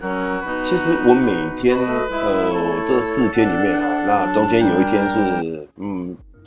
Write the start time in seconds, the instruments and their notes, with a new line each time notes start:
0.00 bassoon F#3, clarinet C#4, oboe F#4, flute A#4
0.40 bassoon B2, clarinet D#4, flute B4
1.65 bassoon B3, clarinet F#4, oboe B4, flute D#5
1.86 bassoon A3
2.08 bassoon G#3, clarinet E4, flute E5
2.50 bassoon A3, oboe A4, flute C#5
3.33 clarinet D4, bassoon D4, flute F#5
4.16 bassoon F#3, flute A5
4.59 bassoon G3, oboe A#4, flute G5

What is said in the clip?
其实我每天，呃，这四天里面啊，那中间有一天是，嗯，